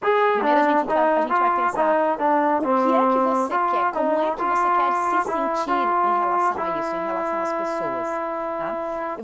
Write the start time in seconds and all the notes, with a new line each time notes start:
0.02 G#4
0.42 D4
0.88 D#4
1.29 F4
1.75 D#4
2.19 D4
2.63 C4
3.50 F4
3.93 D#4
4.38 F4
5.27 E4
5.68 F4
6.57 E4